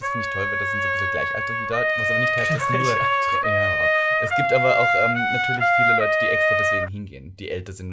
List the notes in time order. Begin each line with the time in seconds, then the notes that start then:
0.01 C#5
1.71 D#5
2.59 C#5
3.43 D#5
4.30 F5
5.15 F#5
5.59 F5
6.00 D#5